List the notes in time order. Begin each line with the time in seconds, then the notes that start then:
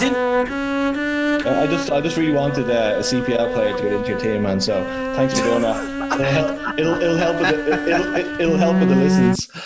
0.00 B3
0.48 C#4
0.95 D4
1.43 C#4
1.86 B3
4.69 C4
5.62 C#4
6.56 D4
8.45 F#3